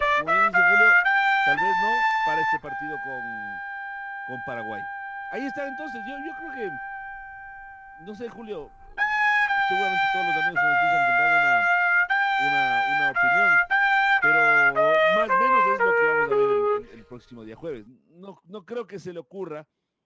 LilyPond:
\new Staff \with { instrumentName = "trumpet" } { \time 4/4 \tempo 4 = 114 d''8 e''8 f''4 g''4 a''4~ | a''4 g''2.~ | g''1~ | g''1~ |
g''4 gis''4 g''2 | f''2. g''4~ | g''4 f''4 g''4 f''4 | dis''4 c''4 ais'4 gis'4 | }